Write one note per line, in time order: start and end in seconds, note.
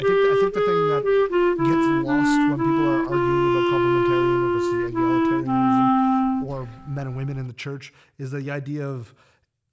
0.00 0.51 G4
0.51 1.03 G#4
1.03 1.28 G4
1.29 1.55 F4
1.55 2.05 E4
2.05 2.55 D4
2.55 3.07 E4
3.08 4.89 F4
4.92 5.43 E4
5.43 6.47 C4